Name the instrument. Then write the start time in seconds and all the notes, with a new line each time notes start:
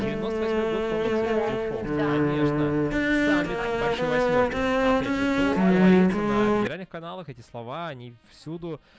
cello
0.00 A3
1.84 D3
2.91 D4
3.45 A#3
3.97 B3
4.52 C4
5.04 C#4
5.56 F#3
6.12 G#3